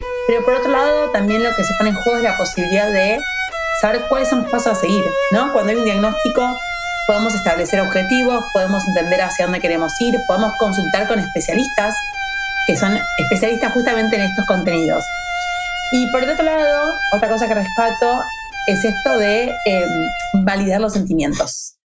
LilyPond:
\new Staff \with { instrumentName = "violin" } { \time 4/4 \tempo 4 = 94 b'2 e''4 fis''4 | gis''4 fis''8 e''8 dis''4 cis''4~ | cis''4 dis''4 f''2 | g''4 gis''2 g''4~ |
g''2 gis''4 g''4 | f''4 g''2 f''4~ | f''2 g''4 a''4~ | a''4 g''4. f''4. | }